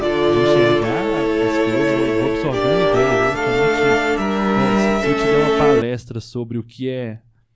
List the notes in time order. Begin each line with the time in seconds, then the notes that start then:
0.00 D3 F4 A4 D5
0.83 A3 E4 C#5
2.49 A#3 D4 G4 D5
2.94 E5
3.32 A3 A4 F5
4.16 G3 A#4 E5
5.01 A3 C#4 A4